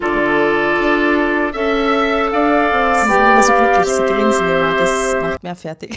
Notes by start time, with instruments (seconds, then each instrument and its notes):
0.00 bassoon D3, clarinet F4, oboe A4, flute D5
0.79 bassoon D4
1.52 bassoon C#4, clarinet A4, oboe E5, flute E5
2.30 bassoon D4, oboe D5, flute F5
2.71 bassoon C4
3.05 bassoon B3, clarinet G4, flute G5
3.46 flute F5
3.83 bassoon C4, oboe C5, flute E5